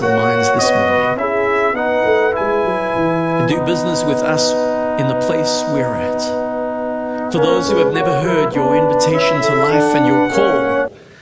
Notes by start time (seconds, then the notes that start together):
0.00 A#3 F#4 C#5 F#5
0.57 B3 D#5
0.88 B4
1.15 C#4 E4 G#4 E5
1.73 B3 D#4 B4 F#5
2.04 A3
2.32 E4 G#5
2.39 G#3
2.64 F#3
2.95 E3
3.51 B3 D#4 F#5
7.35 A#3 C#4 A#4
7.65 G#3 B4
7.93 A#3 F#4 C#5
8.22 F#3 E4 A#4
8.52 B3 D4 B4
9.11 C#4 E4 E5
9.40 A4
9.70 D4 F#5
10.03 B4
10.31 A#3 C#4 C#5